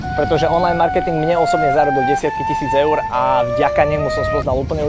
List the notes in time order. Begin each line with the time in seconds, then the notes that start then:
0.00 F#5
1.33 F5
1.75 G5
2.22 A5
3.13 D5
3.98 D#5